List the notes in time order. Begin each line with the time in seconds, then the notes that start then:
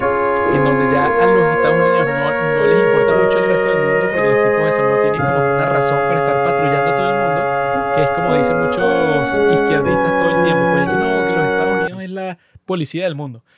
0.00 C#4 F4 G#4 C#5
0.52 C4
1.05 A#3 A#4
1.56 C5
2.06 A#4 C#5
2.58 G#3
3.09 F#3 D#5
4.12 G#3 G#4 C5
5.17 C#3 C#5 F5
7.73 C#4
8.27 B3
8.78 A#3 C#4 F#5
9.32 G#3
9.82 F#3 B4 G#5
10.34 F3
10.86 F#3 A#4 F#5